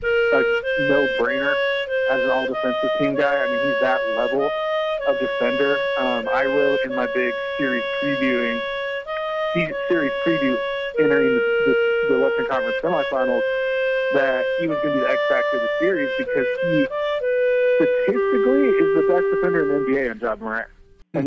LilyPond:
\new Staff \with { instrumentName = "clarinet" } { \time 4/4 \tempo 4 = 96 ais'4 c''4 cis''4 c''4 | dis''4 cis''2 dis''4 | cis''2 c''4 cis''4~ | cis''2~ cis''8 dis''4 cis''8~ |
cis''4. ais'2~ ais'8 | c''8 cis''8 c''2~ c''8 d''8~ | d''4. c''8 b'8 c''8 d''8 b'8~ | b'4 g'2. | }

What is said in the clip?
a no brainer as an all defensive team guy. I mean, he's that level of defender. Um, I wrote in my big series previewing series preview entering this, this, the Western Conference semifinals that he was going to be the X factor of the series because he statistically is the best defender in the NBA on Ja Morant. I hmm.